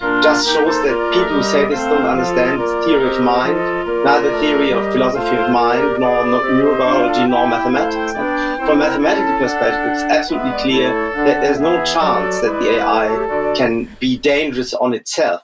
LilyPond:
<<
  \new Staff \with { instrumentName = "flute" } { \time 4/4 \tempo 4 = 140 ais'4. c''8 d''4 dis''4 | f''4. dis''8 d''4 dis''4~ | dis''4 d''2 dis''4 | f''4 d''2 dis''4 |
f''4 g''4 f''8 g''4.~ | g''4 a''4 fis''2 | e''8 d''8 cis''4 fis''4 e''4 | d''2 cis''4 d''4 | }
  \new Staff \with { instrumentName = "oboe" } { \time 4/4 f'4 g'8 a'8 ais'2 | c''4 a'4 ais'2 | a'4 ais'2. | c''4 ais'4 d''4. c''8~ |
c''8 a'8 g'4 c''4 d''4 | c''8 ais'8 a'2. | b'4 a'2 gis'4 | a'4 b'4. a'4. | }
  \new Staff \with { instrumentName = "clarinet" } { \time 4/4 d'4 dis'4 f'4 g'4 | c'4 f'2 g'4 | f'2. g'4 | f'4. g'8 gis'4 g'4 |
f'4 e'2 d'4 | e'2 d'2 | b4 e'4 d'8 cis'8 b4 | fis'4 e'4. fis'16 g'16 fis'4 | }
  \new Staff \with { instrumentName = "bassoon" } { \time 4/4 ais,4 ais4. a8 g4 | a4 f4 ais4 c'4 | f4 ais4 a4 g4 | a4 ais4 b4 c'4 |
d'4 e'4 a4 b4 | c'4 cis'4 d'2 | gis4 a4 d4 e4 | fis4 gis4 a4 d4 | }
>>